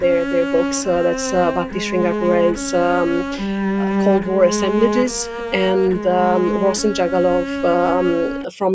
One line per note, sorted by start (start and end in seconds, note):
0.02 0.84 C#4
0.84 1.69 C4
1.70 2.55 G#3
2.55 3.38 C#4
3.38 4.22 G3
4.23 5.06 G#3
5.06 5.90 A#3
5.92 6.77 G#3
6.77 8.44 C#4